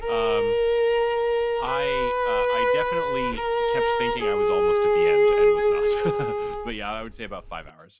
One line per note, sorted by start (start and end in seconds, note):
0.00 1.66 A#4
1.66 3.33 B4
3.36 4.19 A#4
4.19 6.69 G#4